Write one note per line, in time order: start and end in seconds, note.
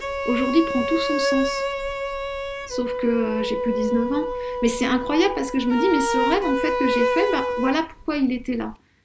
0.00 2.69 C#5
2.69 5.69 B4
5.69 6.37 A#4
6.41 7.76 B4